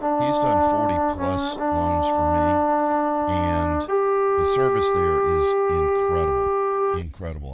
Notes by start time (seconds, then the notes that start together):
0.00 D4
1.16 C#4
1.58 D4
3.88 G4